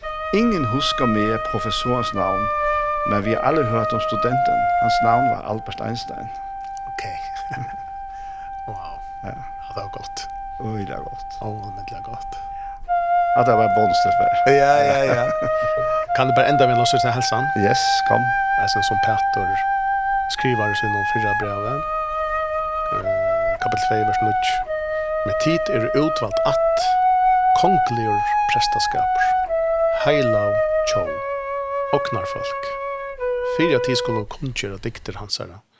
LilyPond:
\new Staff \with { instrumentName = "flute" } { \time 4/4 \tempo 4 = 56 dis''2 d''4 dis''4 | f''4 g''2.~ | g''1 | f''2 dis''4 f''4 |
g''2. gis''4 | dis''4. e''8 fis''4 dis''4~ | dis''8 e''8 fis''4 gis''4 fis''8 e''8 | dis''4 cis''2 b'4 | }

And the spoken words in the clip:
Ingen husker mer professorens navn, Men vi har alle hørt om studenten. Hans navn var Albert Einstein. Ok. wow. Ja. ja. Det var godt. Oi, det var godt. Åh, men det var godt. Ja, det var bonustillt för. Ja, ja, ja. kan du bare enda med låtsas til helsan? Yes, kom. Alltså som Petter skriver så inom fyra brev. Eh, uh, kapitel 2, vers 9. Med tid er utvalgt utvalt kongelige prestaskaper, heilav, heilau tjov, oknar folk. Fyra tid skulle kunngjøre dikter hans herre,